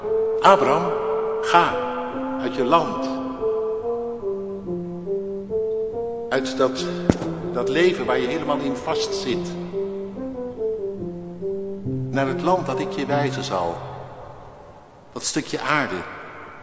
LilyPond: \new Staff \with { instrumentName = "tuba" } { \time 4/4 \tempo 4 = 142 a4 gis4 a2 | b4 c'4 b4 c'4 | a4 ais4 g4 f4 | g4 a4 ais4 c'4 |
f4 e8 f8 g4 a8 b8 | c'8 b8 a8 g8 f4 g4 | c'8 b8 a8 g8 f4 g4 | c4 f4 g4 c4 | }